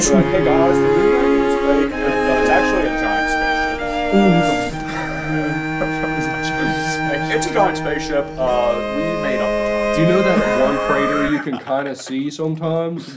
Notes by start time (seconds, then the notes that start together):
0.00 C#3 C#4 F4 G#4
1.01 C#4
1.90 C4 D#4 G#4 G#5
2.85 A#3 A#4 G5
3.78 D4 F5
4.70 D#3 D#4 G5
8.46 G#3 C5 D#5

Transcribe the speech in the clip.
They're like, hey guys, the moon landing was fake, and uh, it's actually a giant spaceship. Ooh, the entire moon is a giant. Hey, it's a giant spaceship. Uh, we made up the tides. You know that one crater you can kind of see sometimes?